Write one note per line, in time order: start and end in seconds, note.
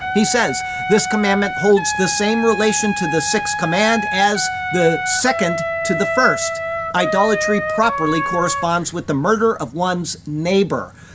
0.00 1.74 F#5
1.75 4.34 G#5
4.34 5.21 F#5
5.24 6.96 E5
6.96 7.81 D#5
7.81 8.68 C#5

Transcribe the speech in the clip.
He says this commandment holds the same relation to the sixth command as the second to the first, Idolatry properly corresponds with the murder of one's neighbor,